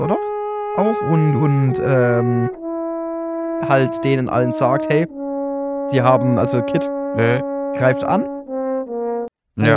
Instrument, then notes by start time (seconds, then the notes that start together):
horn
0.00 G#4
1.68 F#4
2.53 E4
4.23 D#4
5.07 C#4
8.45 C4
8.85 A#3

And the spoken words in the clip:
oder? Auch und, und ähm, halt denen allen sagt, hey, sie haben, also Kid Äh, greift an Ja.